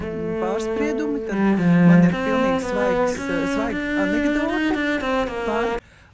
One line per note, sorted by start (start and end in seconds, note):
0.00 1.31 A3
1.31 1.57 G3
1.57 2.10 F3
2.11 2.62 C4
2.62 3.14 B3
3.17 3.70 C#4
3.70 4.49 D4
4.49 4.74 D#4
4.74 5.00 D4
5.00 5.27 C4
5.27 5.79 A#3